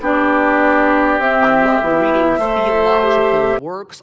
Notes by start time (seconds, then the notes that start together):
0.00 B3 D4 G4 D5
1.19 C4 E5
1.81 B3 E4
2.38 A3 A4 C5
3.02 G4